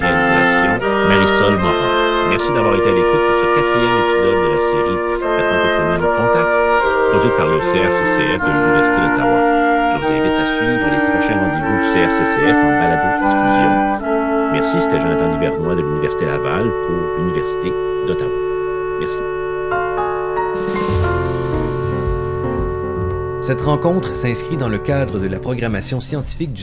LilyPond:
<<
  \new Staff \with { instrumentName = "flute" } { \time 4/4 \tempo 4 = 75 f''4 dis''2 d''4~ | d''2~ d''8 dis''4 d''8~ | d''8 c''2 ais'4 f''8~ | f''8 g''2. fis''8~ |
fis''8 g''4 e''2 d''8~ | d''1~ | d''1~ | d''1 | }
  \new Staff \with { instrumentName = "oboe" } { \time 4/4 a'4 ais'4 c''4 ais'4~ | ais'2~ ais'8 c''4 ais'8~ | ais'4. a'4 f'4 ais'8~ | ais'2~ ais'8 a'4.~ |
a'8 b'4 a'2~ a'8~ | a'1~ | a'1~ | a'1 | }
  \new Staff \with { instrumentName = "clarinet" } { \time 4/4 c'4 g'4 f'2~ | f'1~ | f'8 g'4 f'8 dis'8 d'4.~ | d'8 dis'2 e'4 d'8~ |
d'4. cis'2 fis'8~ | fis'1~ | fis'1~ | fis'1 | }
  \new Staff \with { instrumentName = "bassoon" } { \time 4/4 f4 g4 a4 ais4~ | ais2~ ais8 a4 ais8~ | ais8 dis4 f4 ais,4 ais8~ | ais8 dis4 d'4 cis'4 d'8~ |
d'8 g4 a2 d8~ | d1~ | d1~ | d1 | }
>>